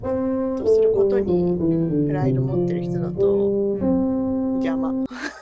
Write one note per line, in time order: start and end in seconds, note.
0.03 0.63 C4
0.63 0.94 A3
0.94 1.25 G3
1.27 1.58 F3
1.59 1.89 E3
1.89 2.20 D3
2.21 2.51 C3
2.51 3.14 F3
3.16 3.80 G3
3.80 5.06 C4